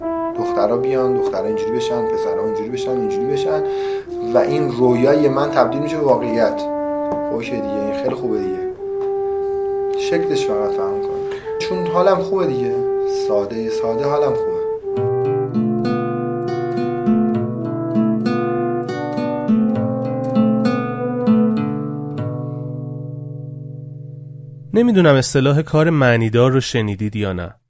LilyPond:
\new Staff \with { instrumentName = "horn" } { \time 4/4 \tempo 4 = 89 e'8 f'8 g'4 a'2 | g'2 f'4 e'4~ | e'4 d'2 cis'4 | fis'4 g'2.~ |
g'4 a'4 g'2 | a'2 g'4 f'4~ | f'2 e'4 f'4 | d'4 c'2 b4 | }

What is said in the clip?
دخترها بیان دخترها اینجوری بشن پسرها اونجوری بشن اینجوری بشن. و این رویای من تبدیل میشه به واقعیت. خوشه دیگه. این خیلی خوبه دیگه. شکلش فقط فهم کنم چون حالم خوبه دیگه. ساده ساده حالم خوبه. نمی‌دونم اصطلاح کار معنیدار رو شنیدید یا نه.